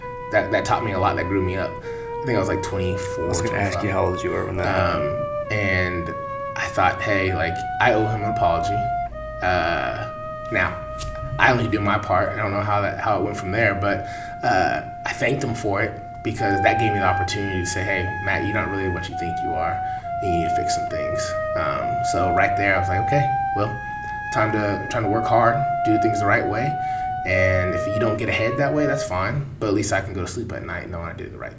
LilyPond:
\new Staff \with { instrumentName = "flute" } { \time 4/4 \tempo 4 = 66 b'2 ais'4 b'4 | cis''4 d''4 cis''2 | fis''4 f''4 dis''2~ | dis''2 f''2~ |
f''2 g''4 gis''4~ | gis''4 fis''4 f''4 dis''4 | f''4 g''4 gis''4. fis''8 | f''4 fis''4 dis''4 cis''8 dis''8 | }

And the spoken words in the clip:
That that taught me a lot. That grew me up. I think I was like 24. I was going to ask you how old you were when that. Um, and I thought, hey, like I owe him an apology. Uh, now, I only do my part. I don't know how that how it went from there, but uh, I thanked him for it because that gave me the opportunity to say, hey, Matt, you're not really what you think you are, and you need to fix some things. Um, so right there, I was like, okay, well, time to trying to work hard, do things the right way. And if you don't get ahead that way, that's fine. But at least I can go to sleep at night knowing I did the right